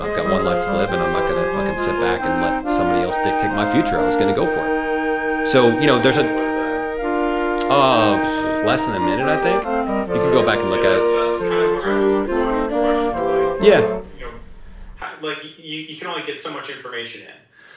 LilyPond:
<<
  \new Staff \with { instrumentName = "flute" } { \time 4/4 \tempo 4 = 137 dis''4 f''4 g''4 gis''4~ | gis''4 g''4 f''4 g''4 | f''2 g''2~ | g''1 |
f''2 g''4 dis''4 | ais''4 g''4 f''8 dis''8 d''8 dis''8 | d''2 c''4 ais'4 | c''4 d''4 c''2 | }
  \new Staff \with { instrumentName = "viola" } { \time 4/4 c''1~ | c''2~ c''8 ais'4. | c''4 ais'2.~ | ais'1~ |
ais'1~ | ais'4 dis''8 d''8 c''8 ais'8 a'4 | ais'2 a'4 g'4 | f'8 dis'8 d'4 g'4 a'4 | }
  \new Staff \with { instrumentName = "clarinet" } { \time 4/4 gis'2 g'2 | f'4 dis'4 f'4 dis'4~ | dis'4 d'4 dis'2~ | dis'1 |
f'2 dis'2~ | dis'8 f'8 g'4 c'4 f'4~ | f'2. d'4 | c'4 ais2 a4 | }
  \new Staff \with { instrumentName = "bassoon" } { \time 4/4 gis8 g8 f8 g8 f8 e8 f8 g8 | gis8 ais8 c'4 d'4 dis'4 | gis4 ais4 dis2~ | dis2 dis'2 |
d'2 dis'2~ | dis'8 d'8 c'8 ais8 a8 g8 f4 | ais2 f4 g4 | a4 ais4 e4 fis4 | }
>>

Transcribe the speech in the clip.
I've got one life to live and I'm not going to fucking sit back and let somebody else dictate my future. I was going to go for it. So, you know, there's a. was? Uh, less than a minute, I think. You can okay. go back and look yeah, at it. That's kind of where I was going with the question. Is like, yeah, uh, you know, how, like you, you can only get so much information in.